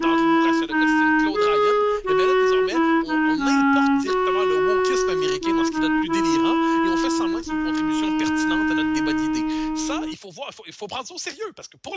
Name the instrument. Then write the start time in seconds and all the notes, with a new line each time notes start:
clarinet
0.00 E4
0.68 D#4
1.31 G#4
2.04 F#4
2.70 E4
3.04 D#4
3.36 C#4
4.04 F#4
5.41 E4
5.70 D#4
6.06 E4
7.46 D#4